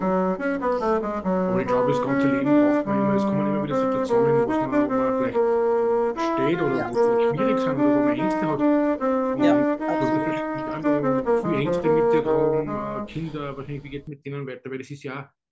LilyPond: \new Staff \with { instrumentName = "bassoon" } { \time 4/4 \tempo 4 = 147 fis4 cis'8 b8 a8 gis8 fis4 | b4 cis'4 d'4 g4~ | g4 c'4 ais4 dis'8 d'8 | c'4 ais2 e'4 |
f'4 ais4 c'4 d'4 | dis'4 d'4 c'4 d'4 | dis'2~ dis'8 d'8 c'8 ais8 | gis8 f8 ais4 dis4 gis4 | }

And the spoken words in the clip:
Ne? Aber ich glaube, das ganze Leben braucht man immer, es kommen immer wieder Situationen, was man, wo man vielleicht steht oder Ja. wo es vielleicht schwierig sind oder wo man Ängste hat. Und Ja, du wirst wahrscheinlich auch noch viel Ängste mit dir tragen, äh, Kinder, wahrscheinlich, wie geht mit denen weiter, weil das ist ja